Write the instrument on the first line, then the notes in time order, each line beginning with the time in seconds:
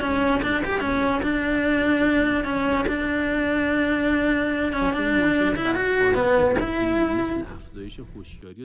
cello
0.00 C#4
0.42 D4
0.64 G4
0.80 C#4
1.22 D4
2.44 C#4
2.88 D4
4.72 C#4
4.93 D4
5.56 E4
5.75 F#4
6.14 B3
6.59 E4